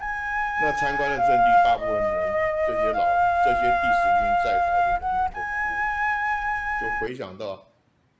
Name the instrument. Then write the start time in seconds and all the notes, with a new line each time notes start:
flute
0.00 G#5
1.17 F5
1.77 D#5
2.93 F5
4.99 F#5
5.33 G#5